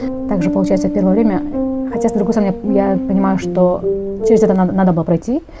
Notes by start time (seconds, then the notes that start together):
0.00 C4
0.38 D4
1.52 C4
1.90 A#3
2.66 C4
3.41 F3
3.81 G3
4.19 A3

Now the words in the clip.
Также, получается, первое время, хотя, с другой стороны, я понимаю, что через это надо, надо было пройти,